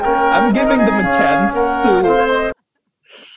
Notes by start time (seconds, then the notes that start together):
0.00 A#3 C#4 A#4 G5
0.50 C4 D#4 G#4 D#5
0.65 A#4
0.78 G#4
1.01 C#4 F5
1.53 A#3 A#4 F#5
2.01 A3 C4 C5 F5
2.28 D#5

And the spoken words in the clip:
I'm giving them a chance to